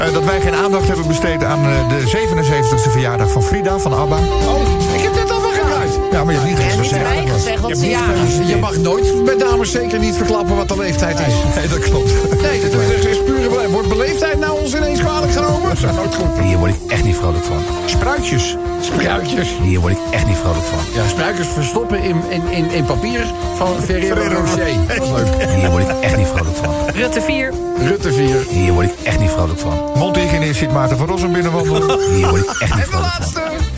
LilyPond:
\new Staff \with { instrumentName = "horn" } { \time 4/4 \tempo 4 = 59 g'4 e'4 a'4 g'4~ | g'2.~ g'8 f'8~ | f'8 g'4 f'4 d'4 g'8~ | g'2~ g'8 f'4 e'8~ |
e'8 f'2. e'8~ | e'8 f'2. e'8~ | e'8 c'4. d'8 dis'8 f'8 g'8 | f'8 dis'8 d'4 dis'8 f'8 g'4 | }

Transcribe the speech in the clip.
Eh, dat wij geen aandacht hebben besteed aan eh, de 77e verjaardag van Frida van ABBA. Oh, ik heb net allemaal gebruikt. Ja, maar je hebt niet gezegd niet Je ze mag nooit bij dames zeker niet verklappen wat de leeftijd is. Nee, dat klopt. Nee, dat is pure. Wordt beleefdheid nou ons ineens kwalijk genomen? Dat is nooit goed. Hier word ik echt niet vrolijk van. Spruitjes. Spruitjes. Hier word ik echt niet vrolijk van. Ja, spruitjes verstoppen in, in, in, in papier van Ferrero Rocher. Dat is leuk. Hier word ik echt niet vrolijk van. Rutte 4. Rutte 4. Hier word ik echt niet vrolijk van. Mondhygiënist ziet Maarten van Rossum binnenwandelen. Hier word ik echt niet En de vrolijk van. laatste.